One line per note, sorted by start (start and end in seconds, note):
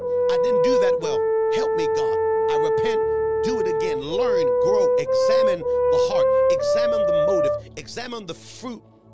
0.00 1.00 B4
1.00 4.05 A4
4.08 5.05 B4
5.05 5.56 C5
5.59 6.10 B4
6.10 6.58 C5
6.58 7.60 D5